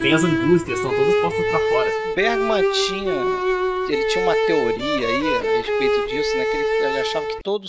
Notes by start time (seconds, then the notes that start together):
0.00 E4
0.67 F#4
0.89 G#4
1.30 A4
2.18 G4
3.05 F#4
3.91 A4
4.79 D5
5.01 C#5
5.21 B4
5.42 A4
5.66 G#4
6.08 A4